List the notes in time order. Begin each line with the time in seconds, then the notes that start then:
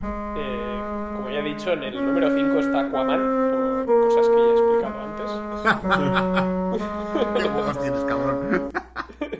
0.01 G#3
1.93 C#4
2.92 C4
3.86 A#3
4.82 G#3
5.82 F#3
6.78 G#3
7.73 C#3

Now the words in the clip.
Eh, como ya he dicho, en el número 5 está Aquaman, por cosas que ya he explicado antes. ¿Qué huevos tienes, cabrón?